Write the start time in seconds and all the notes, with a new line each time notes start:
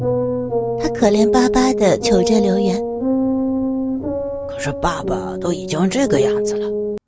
0.00 B3
0.49 A#3
1.00 G#3
2.01 A#3
3.00 C4
4.02 C#4
5.02 F#3
6.03 G#3